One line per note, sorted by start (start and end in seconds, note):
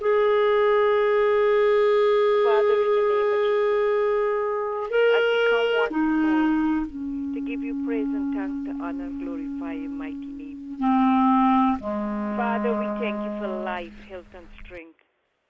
0.00 4.90 G#4
4.90 5.88 A#4
5.90 6.86 D#4
6.86 10.79 C#4
10.79 11.77 C4
11.79 13.76 G#3